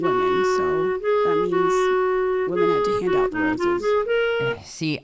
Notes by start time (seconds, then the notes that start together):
0.00 F#4
1.00 G#4
1.48 F#4
2.52 G#4
3.03 F#4
3.30 D#4
3.57 F4
3.80 G#4
4.05 A#4